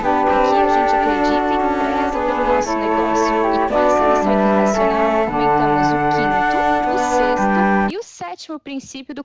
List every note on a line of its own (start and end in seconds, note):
0.00 0.26 B3
0.00 2.63 D4
0.00 1.06 G4
0.00 0.51 B4
0.29 0.54 C4
0.51 1.60 D4
0.51 2.09 A4
1.06 2.11 F#4
1.60 2.12 C#4
2.12 2.63 B3
2.12 2.65 G#4
2.12 2.64 B4
2.63 3.68 A3
2.63 3.69 E4
2.63 3.43 A4
2.63 3.70 C#5
3.43 3.69 G4
3.68 3.95 B3
3.68 4.71 D4
3.68 4.23 F#4
3.68 4.23 D5
3.98 4.21 A3
4.21 4.74 G3
4.21 4.73 B4
4.21 5.29 E5
4.71 5.27 A3
4.71 5.24 C#4
4.71 6.84 A4
5.27 6.30 D3
5.27 7.90 D4
5.27 7.36 F#5
6.30 6.83 D4
6.83 7.36 B3
6.83 7.90 B4
7.36 7.90 G3
7.36 7.89 G5